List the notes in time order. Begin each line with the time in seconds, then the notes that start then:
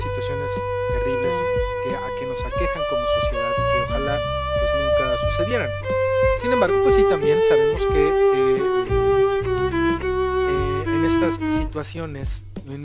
0.00 B4
2.50 C#5
2.76 D5
3.33 C#5
3.88 D5
5.83 C5
6.40 B4
6.67 G4
7.21 A4
7.78 G4
8.58 F#4
8.88 G4
9.45 F#4
9.72 E4
10.01 F#4
10.85 E4
11.39 D#4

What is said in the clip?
situaciones terribles que, a que nos aquejan como sociedad y que ojalá pues nunca sucedieran. Sin embargo, pues sí también sabemos que eh, en estas situaciones, en